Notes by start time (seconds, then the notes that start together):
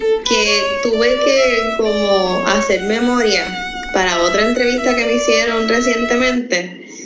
0.00 A4
0.25 B4
0.45 C#5
0.92 D5
1.35 E5
1.85 D5
2.27 C#5
2.76 F#5
4.10 E5
4.55 F#5
4.78 E5
5.01 D5
5.45 E5